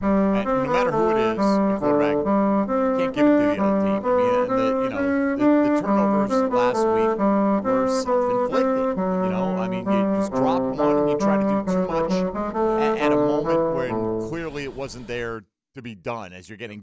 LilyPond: \new Staff \with { instrumentName = "bassoon" } { \time 4/4 \tempo 4 = 134 g4 c'8 b8 a4 g4 | d4 g4 c'4 d'4 | g4 b4 c'4 cis'4 | d'4 g4 c'8 b8 a4 |
g4 c'4 b4 c'4 | fis2 g4 c4 | d4 g4 fis8 e8 fis8 gis8 | a4 d4 e4 a,4 | }